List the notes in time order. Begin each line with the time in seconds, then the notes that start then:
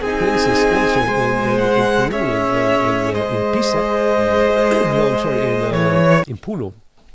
0.00 C4 D#4 G#4 G#5
1.03 G#3 G#4 C5
1.58 F#5
2.11 C#4 C#5 E5
3.13 G#3 C5 D#5
5.71 E3 C#5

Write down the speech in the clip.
places, also in in, in Peru, in in in, uh, in Pisac. Mm. no, I'm sorry, in uh, in Puno,